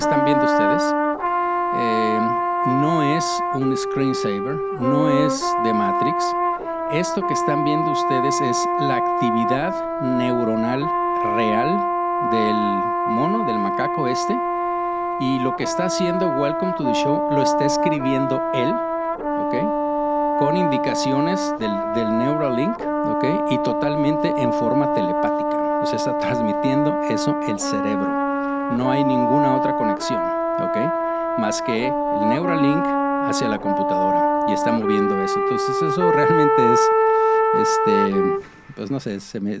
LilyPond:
\new Staff \with { instrumentName = "trombone" } { \time 4/4 \tempo 4 = 50 d'4 f'2 g'4 | c'8 f'4 e'8 f'2 | e'4 f'2.~ | f'4 e'4 d'4 e'4 |
d'2 e'4 d'4~ | d'2. cis'4 | d'4 e'4. d'8 cis'4 | d'4 g'4 a'4.~ a'16 g'16 | }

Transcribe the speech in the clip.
están viendo ustedes eh, no es un screensaver, no es de Matrix, esto que están viendo ustedes es la actividad neuronal real del mono, del macaco este. Y lo que está haciendo Welcome to the Show lo está escribiendo él, ¿ok? Con indicaciones del, del Neuralink, ¿ok? Y totalmente en forma telepática. O sea, está transmitiendo eso el cerebro. No hay ninguna otra conexión, ¿ok? Más que el Neuralink hacia la computadora y está moviendo eso. Entonces eso realmente es, este, pues no sé, se me,